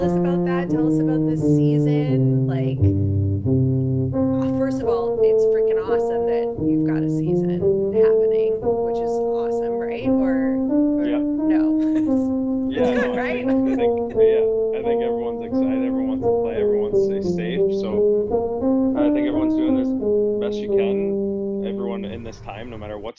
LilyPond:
\new Staff \with { instrumentName = "tuba" } { \time 4/4 \tempo 4 = 87 f4 dis4 d4 c4 | g,4 c4 c'4 ais8 a8~ | a8 ais4 dis4 f8 g8 a8~ | a8 ais2 c'4 d'8~ |
d'8 dis'4 c'4 b4 c'8 | ais8 a4 ais4 c'4 ais8 | gis8 g8 f8 g8 gis8 ais8 c'8 d'8 | dis'8 c'8 gis4 g2 | }